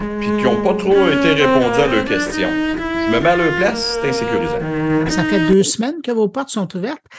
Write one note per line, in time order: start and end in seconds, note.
0.00 0.91 G#3
0.94 1.38 C#4
1.38 1.62 C4
1.62 1.85 A#3
1.86 2.06 C4
2.06 2.30 D4
2.31 2.77 D#4
2.78 3.22 E4
3.22 3.68 F4
3.69 4.60 A#3
4.60 5.06 D#3
5.09 5.53 D#4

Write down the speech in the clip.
puis qui n'ont pas trop été répondus à leurs questions. Je me mets à leur place, c'est insécurisant. Ça fait deux semaines que vos portes sont ouvertes.